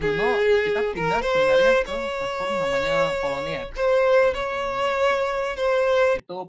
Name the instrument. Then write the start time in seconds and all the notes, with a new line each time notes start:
violin
0.01 G#4
0.95 A#4
1.22 C5
1.86 C#5
3.76 C5
4.34 C#5
5.56 C5